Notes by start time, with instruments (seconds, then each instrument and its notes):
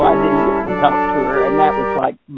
0.00 tuba G3, trombone C#4, flute E4 A4
0.65 tuba F#3, trombone D4, flute A4 D5
1.32 tuba G3, trombone G4, flute A#4